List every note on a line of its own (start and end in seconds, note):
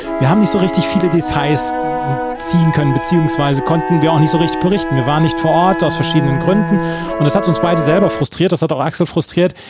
0.00 1.18 C#4
0.00 1.17 E4
0.00 1.17 G#4
0.00 1.18 E5
1.17 2.36 B3
1.17 2.35 D#4
1.17 7.05 B4
1.17 2.34 F#5
2.34 3.53 E4
2.34 3.52 G#5
3.52 4.71 D#4
3.52 4.69 F#4
3.52 4.70 A5
4.69 8.22 E4
4.69 5.86 E4
4.69 7.05 G#5
5.86 7.03 E3
7.06 8.23 A3
7.06 8.23 C#5
7.06 8.23 E5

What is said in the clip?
wir haben nicht so richtig viele Details ziehen können, beziehungsweise konnten wir auch nicht so richtig berichten. Wir waren nicht vor Ort aus verschiedenen Gründen und das hat uns beide selber frustriert, das hat auch Axel frustriert